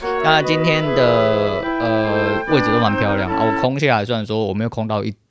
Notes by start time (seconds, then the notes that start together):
0.00 A#3 F#4 C#5 F#5
0.19 E5
0.38 B3 B4 D#5
0.80 E3 G#4 E5
1.59 E4 G5
2.03 A3 C5
2.45 B3 D4 D5
2.84 C4 D#4 C5
3.07 A#4
3.23 C#4 E4 A4 A5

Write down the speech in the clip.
那今天的呃位置都蛮漂亮啊，我空下来，虽然说我没有空到一